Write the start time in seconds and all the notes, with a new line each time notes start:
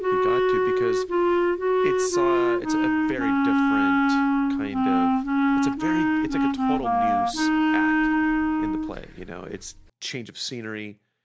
0.00 F#4
1.08 F4
1.57 F#4
2.09 F4
2.61 D#4
3.16 C#4
4.71 C4
5.23 C#4
5.76 D#4
6.28 C#4
6.54 C4
6.81 A#3
7.33 D#4